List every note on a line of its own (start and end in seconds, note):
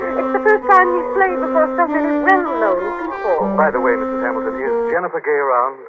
0.00 0.60 C4
0.60 1.22 B3
1.27 1.87 C4
1.87 2.44 D4
2.44 2.75 E4
2.77 3.08 F4
3.10 3.40 G4
3.40 3.71 G3
3.71 4.64 C4
4.64 4.95 A#3